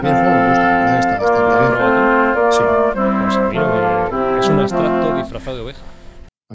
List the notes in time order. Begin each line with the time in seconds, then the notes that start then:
0.00 F3 C4 A4 F5
1.18 A#3 F4 D5
1.77 A3 C4 C5
2.34 A#3 D5
2.63 A3
2.93 G3 C4 E4 C5
3.52 F3 A3 F4 A4
3.80 A#3
4.09 C3 C4 E4 G4
4.39 G3
4.69 F3 A3 C4 F4